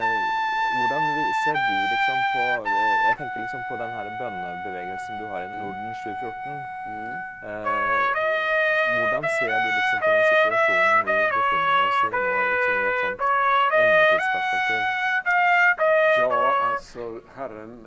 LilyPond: \new Staff \with { instrumentName = "trumpet" } { \time 4/4 \tempo 4 = 114 a''2. g''4~ | g''4 a''4 fis''2~ | fis''1~ | fis''2~ fis''8 cis''4 dis''8~ |
dis''4. e''8 fis''4 dis''4 | e''4 dis''8 cis''4. b'4~ | b'4 cis''4 dis''4 fis''4~ | fis''4 f''4 dis''4 cis''4 | }